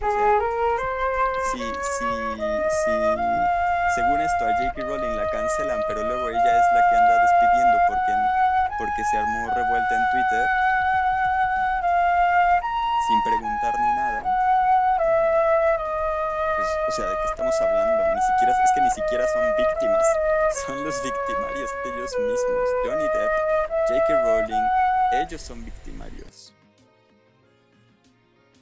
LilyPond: \new Staff \with { instrumentName = "flute" } { \time 4/4 \tempo 4 = 76 gis'8 ais'8 c''4 cis''4 dis''4 | f''2 dis''2 | f''2 fis''4 gis''4 | fis''2. f''4 |
ais''4 gis''4 fis''4 e''4 | dis''2 e''4 fis''4 | dis''4 e''8 dis''8 cis''2 | b'4 dis''4 e''4 fis''4 | }